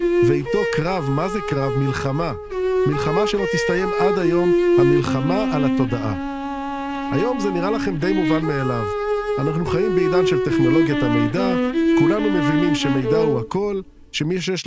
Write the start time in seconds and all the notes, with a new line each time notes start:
0.00 F4
0.45 A#4
0.85 G#4
2.51 F#4
2.92 G#4
3.37 A#4
3.78 G#4
4.21 F4
5.03 C4
5.88 C#4
8.01 D#4
8.41 G#4
9.66 F#4
10.49 E4
10.89 D4
11.35 B3
11.73 E4
12.17 D4
12.80 C#4
13.03 A3